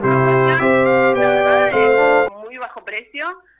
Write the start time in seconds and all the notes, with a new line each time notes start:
0.00 C3 E4 G4 C5
0.58 C4 G4 C5 E5
0.85 F5
1.13 B3 D5 G5
1.71 A3 C4 C5 F5
1.96 D4